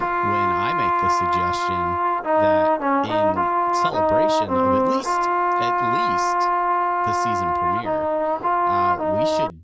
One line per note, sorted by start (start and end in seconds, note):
0.00 2.23 F4
2.24 2.80 D#4
2.80 3.08 C#4
3.09 3.35 D#4
3.35 3.92 F4
3.93 4.47 D#4
4.47 5.03 C4
5.04 7.84 F4
7.84 8.40 D#4
8.43 8.98 F4
8.98 9.50 D#4